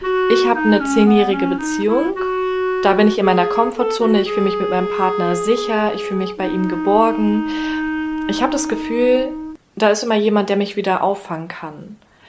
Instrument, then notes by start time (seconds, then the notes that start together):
clarinet
0.01 F#4
0.53 D#4
0.79 C#4
1.05 B3
1.31 C#4
1.57 D#4
1.86 E4
2.13 F#4
3.18 G#4
3.75 A4
3.99 F#4
4.25 G#4
6.37 D#4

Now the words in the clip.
ich habe eine zehnjährige Beziehung, da bin ich in meiner Komfortzone, ich fühle mich mit meinem Partner sicher, ich fühle mich bei ihm geborgen. Ich habe das Gefühl, da ist immer jemand, der mich wieder auffangen kann.